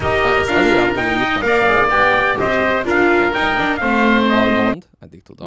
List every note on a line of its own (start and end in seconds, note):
0.00 0.46 D#4
0.00 0.48 G4
0.00 1.19 A#4
0.00 0.46 D#5
0.46 0.94 D4
0.46 0.95 F4
0.46 0.94 F5
0.95 1.42 D#4
0.95 1.41 D#4
0.95 1.40 G5
1.19 1.43 D#5
1.40 1.90 A#3
1.40 1.65 A#4
1.40 2.39 D5
1.40 1.88 F5
1.65 1.89 G#4
1.89 2.37 B3
1.89 2.84 G4
1.89 2.37 G5
2.39 2.85 C4
2.39 2.86 C5
2.39 2.86 D#5
2.84 3.32 D4
2.84 3.32 F4
2.84 3.80 A#4
2.84 3.33 F5
3.33 3.55 D#4
3.33 3.81 D#4
3.33 3.76 G5
3.55 3.79 D4
3.76 4.74 A3
3.76 4.74 C4
3.76 4.74 C5
3.76 4.24 F5
4.29 4.74 D#5